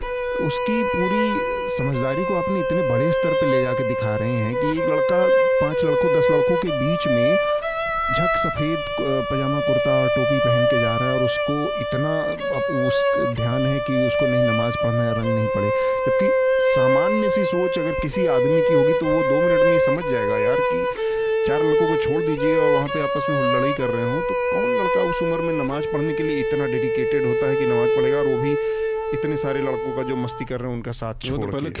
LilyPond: \new Staff \with { instrumentName = "violin" } { \time 4/4 \tempo 4 = 63 b'2 c''2~ | c''8. b'16 c''4 b'4 d''4 | e''4 d''2.~ | d''4 cis''4 d''2 |
c''2. b'4 | c''4 b'4 a'4. b'8 | cis''4 b'2 a'4~ | a'1 | }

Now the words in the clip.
उसकी पूरी समझदारी को आपने इतने बड़े स्तर पे ले जाके दिखा रहे हैं कि एक लड़का, पाँच लड़कों, दस लड़कों के बीच में झक सफ़ेद पजामा, कुर्ता और टोपी पहन के जा रहा है और उसको इतना, अब उस ध्यान है कि उसको नहीं, नमाज़ पढ़ना है, रंग नहीं पड़े। जबकि सामान्य सी सोच अगर किसी आदमी की होगी तो वो दो मिनट में ये समझ जाएगा, यार, कि चार लड़कों को छोड़ दीजिए और वहाँ पे आपस में लड़ाई कर रहे हो तो कौन लड़का उस उम्र में नमाज़ पढ़ने के लिए इतना डेडिकेटेड होता है कि नमाज़ पढ़ेगा और वो भी इतने सारे लड़कों का जो मस्ती कर रहे हैं उनका साथ छोड़ तो पहले के।